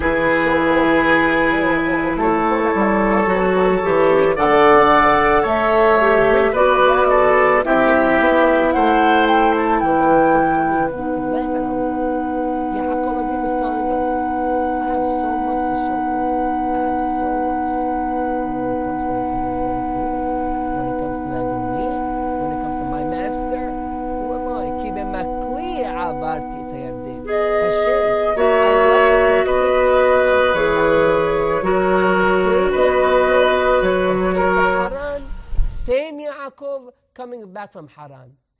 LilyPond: <<
  \new Staff \with { instrumentName = "flute" } { \time 4/4 \tempo 4 = 55 b'2 cis''2 | fis''4 e''4 d''4 e''4 | fis''8 g''16 a''16 g''4 fis''2~ | fis''1~ |
fis''1~ | fis''1~ | fis''4 dis''4 e''4 dis''4 | cis''2 dis''4 cis''4 | }
  \new Staff \with { instrumentName = "oboe" } { \time 4/4 gis'2 a'2 | d''4 cis''4 b'8 a'8 g'4 | c''4 b'2.~ | b'1~ |
b'1~ | b'1~ | b'2 cis''4 b'4~ | b'4 ais'4 b'4. ais'8 | }
  \new Staff \with { instrumentName = "clarinet" } { \time 4/4 e'2. fis'8 g'8 | a'4. g'8 fis'4 e'4~ | e'2 dis'2~ | dis'1~ |
dis'1~ | dis'1~ | dis'4 gis'4 fis'2 | gis'4 fis'2. | }
  \new Staff \with { instrumentName = "bassoon" } { \time 4/4 e2 a8 g8 fis8 e8 | d4 a4 b4 c'8 b8 | a4 e4 b2~ | b1~ |
b1~ | b1~ | b2 ais4 b4 | e4 fis4 b4 fis4 | }
>>